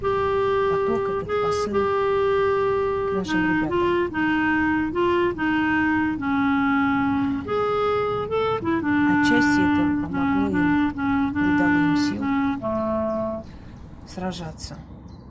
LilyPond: \new Staff \with { instrumentName = "clarinet" } { \time 4/4 \tempo 4 = 143 g'2. gis'4 | g'2.~ g'8. dis'16~ | dis'8. f'4 dis'2 f'16~ | f'8. dis'2 cis'4~ cis'16~ |
cis'4.~ cis'16 gis'2 a'16~ | a'8 e'8 d'2. | cis'4 d'4 cis'4 d'4~ | d'4 cis'4 a2 | }